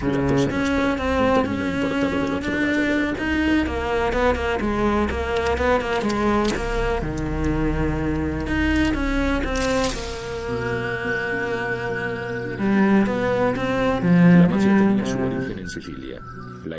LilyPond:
\new Staff \with { instrumentName = "cello" } { \time 4/4 \tempo 4 = 124 cis4 cis'4 c'4 cis'4~ | cis'4 d'4. dis'4 ais8~ | ais8 b8 ais8 gis4 ais4 b8 | ais8 gis4 ais4 dis4.~ |
dis4. dis'4 cis'4 c'8~ | c'8 ais2.~ ais8~ | ais2 g4 b4 | c'4 f4 g4 c4 | }